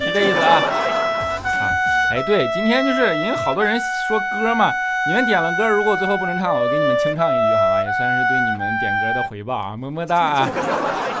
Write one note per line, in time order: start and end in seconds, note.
0.00 0.69 D5
0.69 1.40 E5
1.43 2.14 F#5
2.14 3.57 E5
3.58 6.44 F#5
6.44 7.15 D5
7.17 7.85 E5
7.85 8.56 F#5
8.57 9.29 G5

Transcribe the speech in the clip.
是这意思啊。啊，哎，对，今天就是因为好多人说歌嘛，你们点了歌，如果最后不能唱，我给你们清唱一句，好吧？也算是对你们点歌的回报啊，么么哒啊！